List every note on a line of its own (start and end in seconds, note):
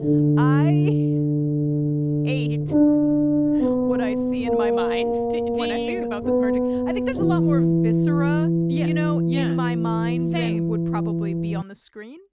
0.00 2.69 D3
2.71 3.59 D4
3.59 4.44 B3
4.44 6.23 A#3
6.24 7.14 B3
7.18 11.62 E3